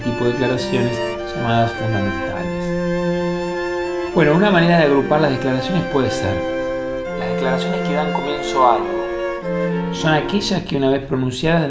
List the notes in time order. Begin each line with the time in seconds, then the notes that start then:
0.00 D4 F4 D5 A5
0.56 G3 A#5
0.88 A3
1.16 A#3 G5
1.75 C4 E4 C5
2.34 F3 F4 A5
3.53 F4
3.84 E4
4.11 D4 D5
4.43 C4
4.70 A#3 G5
5.01 G3 A#4
5.31 C4 C5
5.58 D4
5.88 C3 E4
7.04 F3 A4 F5
8.25 A3 F4
8.83 A#3 C#5
9.12 A#4
9.41 F3 D#4 A4 C5
9.71 C#4 A#4
9.97 A#2 F4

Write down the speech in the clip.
tipo de declaraciones llamadas fundamentales. Bueno, una manera de agrupar las declaraciones puede ser las declaraciones que dan comienzo a algo. Son aquellas que una vez pronunciadas